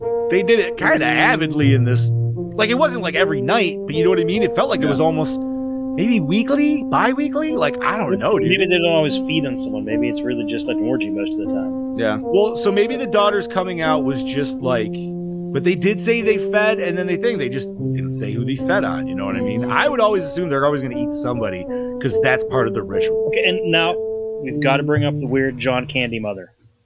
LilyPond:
\new Staff \with { instrumentName = "tuba" } { \time 4/4 \tempo 4 = 76 ais4 dis4 ais,4 f4 | g4 a8 ais8 c'2~ | c'4. b4 g4 c'8~ | c'8 d'4 dis'4 c'4 ais8~ |
ais4. c'4 f4.~ | f8 g2 c4 c'8~ | c'8 b4 cis'4 d'8 cis'8 b8 | a8 g8 a2 d4 | }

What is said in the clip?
they did it kind of avidly in this. Like it wasn't like every night, but you know what I mean. It felt like it was almost maybe weekly, bi-weekly. Like I don't know, dude. Maybe they don't always feed on someone. Maybe it's really just an orgy most of the time. yeah Well, so maybe the daughter's coming out was just like, but they did say they fed, and then they think they just didn't say who they fed on. You know what I mean? Mhm. I would always assume they're always going to eat somebody because that's part of the ritual. Okay, and now we've got to bring up the weird John Candy mother.